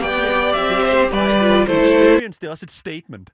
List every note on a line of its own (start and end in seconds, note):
0.00 0.55 B3
0.00 1.40 G4
0.00 0.83 D5
0.00 0.52 G5
0.52 1.11 C4
0.52 1.07 E5
0.83 1.10 C5
1.11 1.66 G3
1.11 1.66 B4
1.11 1.66 D5
1.40 1.68 F4
1.66 2.20 A3
1.66 2.20 E4
1.66 2.20 A4
1.66 2.20 C5